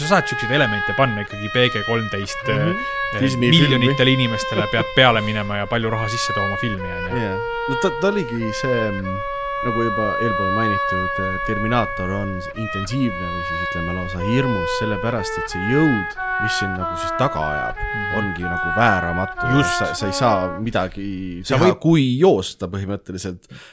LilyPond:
\new Staff \with { instrumentName = "oboe" } { \time 4/4 \tempo 4 = 93 gis'2 dis''4. cis''16 c''16 | cis''4 c''2.~ | c''4 cis''4. b'8 ais'4~ | ais'4 c''4 cis''2~ |
cis''2.~ cis''8 dis''8 | cis''2 b'4. a'8 | gis'4 fis'4 e'4 fis'8 gis'8~ | gis'8 fis'4. f'4 cis'4 | }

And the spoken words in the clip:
sa saad siukseid elemente panna ikkagi PG kolmteist mm -hmm. miljonitele inimestele peab peale minema ja palju raha sisse tooma filmi, onju. no ta, ta oligi see mm, nagu juba eelpool mainitud, äh, Terminaator on intensiivne või siis ütleme lausa hirmus, sellepärast et see jõud, mis sind nagu siis taga ajab mm, -hmm. ongi nagu vääramatu. sa, sa ei saa midagi sa teha võib..., kui joosta põhimõtteliselt